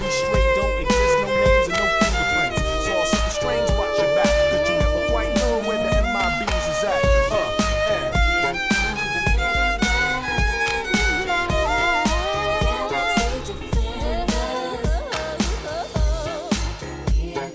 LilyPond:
\new Staff \with { instrumentName = "violin" } { \time 4/4 \tempo 4 = 144 c''2 b'4 c''4 | e''4 f''4 dis''2 | d''1~ | d''4. dis''4 f''4 dis''8~ |
dis''8 cis''4 dis''2 f''8~ | f''8 g''4 gis''4 f''4 fis''8~ | fis''8 gis''4. fis''4 f''8 dis''8 | f''4 dis''2 f''4 | }